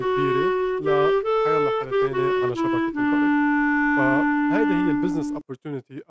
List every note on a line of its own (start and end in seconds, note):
0.00 0.82 F#4
0.82 1.23 G4
1.23 1.85 A4
1.89 2.09 G4
2.10 2.52 F#4
2.53 2.92 E4
2.92 5.41 D4